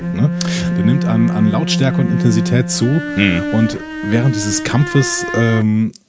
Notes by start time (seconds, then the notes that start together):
0.00 F3
2.80 D4
3.77 D#4
4.68 F4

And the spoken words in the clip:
Ne? Der nimmt an, an Lautstärke und Intensität zu hm. und während dieses Kampfes ähm,